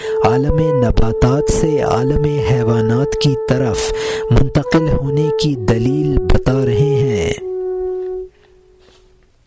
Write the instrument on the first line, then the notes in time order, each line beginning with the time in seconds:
horn
0.00 A4
0.46 B4
0.93 A4
4.62 B4
5.05 A4
5.54 F#4
6.46 G#4
7.37 F#4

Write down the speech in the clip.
عالم نباتات سے عالم حیوانات کی طرف منتقل ہونے کی دلیل بتا رہے ہیں۔